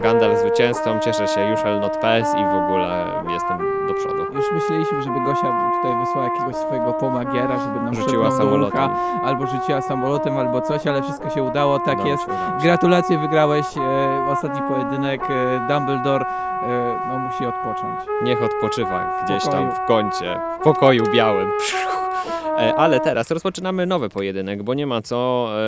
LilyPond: \new Staff \with { instrumentName = "trombone" } { \time 4/4 \tempo 4 = 83 ais4 dis'2 d'4 | dis'8 f'8 g'4 gis'4 f'4~ | f'4 dis'4 cis'4 c'4 | f'4 fis'4 dis'4 cis'8 dis'8 |
f'4 fis'2 f'4 | cis'4 fis'2.~ | fis'4 gis'4 fis'2 | e'8 fis'8 gis'4 fis'8. e'16 dis'4 | }